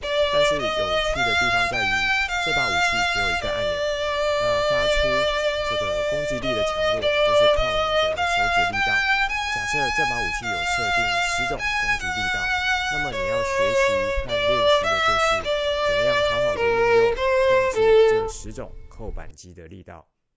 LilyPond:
\new Staff \with { instrumentName = "violin" } { \time 4/4 \tempo 4 = 105 d''4 dis''4 f''4 g''4 | f''2 d''2~ | d''2.~ d''16 dis''8.~ | dis''16 d''4 dis''4 f''4 g''8.~ |
g''16 gis''2 f''4.~ f''16~ | f''16 gis''8. fis''2 cis''4~ | cis''4 d''4 e''4 d''4~ | d''4 ais'4 c''4 a'4 | }